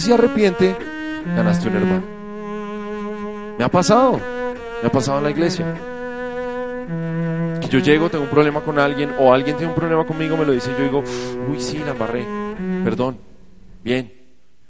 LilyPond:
\new Staff \with { instrumentName = "cello" } { \time 4/4 \tempo 4 = 148 cis'4 ais4 dis'4 f4 | fis4 gis2.~ | gis4~ gis16 cis'4 b4 ais8.~ | ais16 a16 gis8. fis8 e8 b4.~ b16~ |
b4 e2 fis8 gis8 | ais4 b2.~ | b4 cis'4 b4 b,4~ | b,4 b8 ais8 gis4 fis4 | }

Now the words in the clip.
se arrepiente, ganaste un hermano. Me ha pasado, me ha pasado en la iglesia. Que yo llego, tengo un problema con alguien, o alguien tiene un problema conmigo, me lo dice, y yo digo, uy, sí, la embarré, perdón, bien,